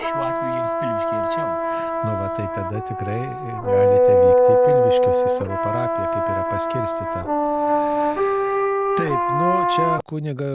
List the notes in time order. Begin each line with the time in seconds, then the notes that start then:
0.00 E4
2.72 F#4
3.63 B3
5.45 E4
7.25 D4
8.16 G4
9.08 F4